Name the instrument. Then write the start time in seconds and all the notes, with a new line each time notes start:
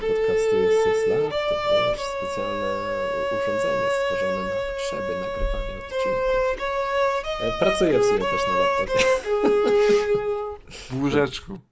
violin
0.00 A4
1.30 D5
1.97 C#5
5.90 C5
6.58 C#5
7.23 D#5
7.91 G#4
8.20 C#5
8.87 C5
9.24 G#4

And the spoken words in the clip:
podcastu jest, jest laptop, wiesz, specjalne urządzenie stworzone na potrzeby nagrywania odcinków. E, pracuję w sumie też na laptopie. W łóżeczku,